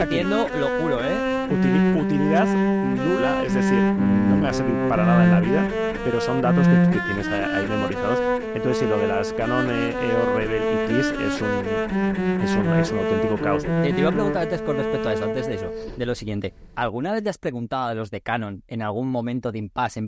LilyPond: \new Staff \with { instrumentName = "cello" } { \time 4/4 \tempo 4 = 121 d'8 cis'8 b4 c'4 fis4 | g2 c'4 g4 | g,4 c4 f4 g8 a8 | ais4 f4 f'8 dis'8 d'8 c'8 |
b4 a2 d'8 cis'8 | b4 a4 d'8 cis'8 b8 a8 | g8 fis8 g8 e8 a4 d8 e8 | fis8 d8 a2. | }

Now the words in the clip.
diciendo, lo juro, ¿eh? Utili- utilidad nula, es decir, no me va a servir para nada en la vida, pero son datos que, que tienes ahí memorizados. Entonces, sí, lo de las Canon eh, EOS Rebel y Kiss es un, es un, es un auténtico caos. Te, te iba a preguntar antes con respecto a eso, antes de eso, de lo siguiente. ¿Alguna vez le has preguntado a los de Canon en algún momento de impasse, en